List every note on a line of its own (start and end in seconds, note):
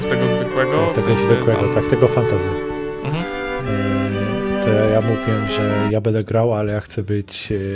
0.00 0.45 F#3
0.00 3.65 D4
0.00 0.44 A4
0.00 0.47 D5
0.44 0.92 D3
0.44 0.89 F#4
0.50 0.95 C5
0.91 1.38 G3
0.91 1.36 G4
0.91 1.38 A#4
1.36 3.18 D3
1.36 3.18 F#4
1.36 3.17 A4
3.17 3.64 B3
3.17 5.47 G4
3.17 3.62 F5
3.64 4.09 C4
3.64 4.10 C4
3.64 4.11 E5
4.10 5.01 G3
4.10 5.00 B3
4.10 5.01 D5
5.00 5.91 C4
5.00 5.22 C4
5.00 5.91 E5
5.22 5.45 A#3
5.47 5.68 G#3
5.47 5.69 G#4
5.68 5.91 G3
5.68 5.91 A#4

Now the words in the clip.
W tego zwykłego? Tego w zwykłego, tam... tak, tego fantazy. Mhm. E, to ja, ja mówiłem, że ja będę grał, ale ja chcę być e,